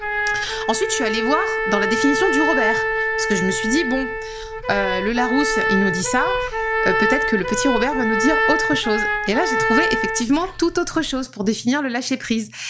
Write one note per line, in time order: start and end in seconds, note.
0.00 0.47 G#4
0.48 4.63 A4
4.63 5.09 B4
5.14 6.04 A4
6.04 6.50 B4
6.51 7.43 A4
7.43 7.89 B4
7.90 8.82 A4
8.82 9.29 G#4
9.33 10.26 A4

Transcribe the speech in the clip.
Ensuite, je suis allée voir dans la définition du Robert, parce que je me suis dit, bon, euh, le Larousse, il nous dit ça, euh, peut-être que le petit Robert va nous dire autre chose. Et là, j'ai trouvé effectivement tout autre chose pour définir le lâcher-prise.